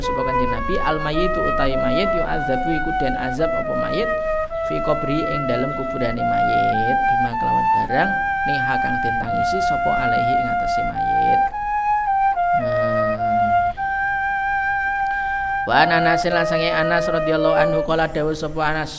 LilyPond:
\new Staff \with { instrumentName = "flute" } { \time 4/4 \tempo 4 = 107 b'4 cis''4 dis''4 e''4 | fis''2 e''8 dis''4. | e''2. f''4 | g''4 a''4 g''2~ |
g''8 f''2. g''8~ | g''8 gis''4 g''8 f''8 dis''4 f''8~ | f''8 g''2.~ g''8 | f''4 dis''2 d''4 | }